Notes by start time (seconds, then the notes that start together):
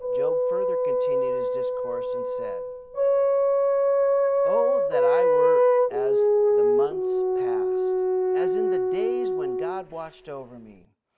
0.00 B4
2.94 C#5
4.90 B4
5.91 G#4
6.90 F#4